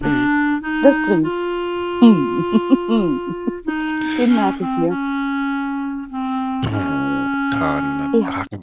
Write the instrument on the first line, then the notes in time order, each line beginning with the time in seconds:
clarinet
0.01 D4
0.61 D#4
1.21 F4
3.64 D#4
4.26 C#4
4.58 C4
4.87 C#4
6.09 C4
6.68 C#4